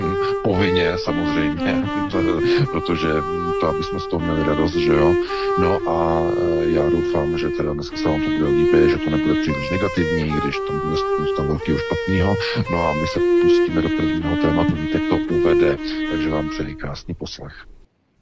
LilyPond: \new Staff \with { instrumentName = "viola" } { \time 4/4 \tempo 4 = 114 g'4 a'4 d'4 c'8 d'8 | e'8 f'8 g'2. | d'4 f'4 g'4 f'4~ | f'2. dis'4 |
f'4 dis'4 c''4 ais'8 gis'8 | g'2 ais'2 | c''4 f'4 dis'4 d'4 | dis'4 f'4 dis'2 | }